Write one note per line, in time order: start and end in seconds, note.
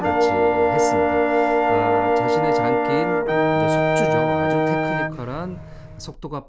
0.00 3.27 A#3
0.00 3.26 D4
0.00 5.14 A#4
0.00 3.27 F5
3.26 5.13 D#3
3.26 5.12 D#4
3.26 5.13 G5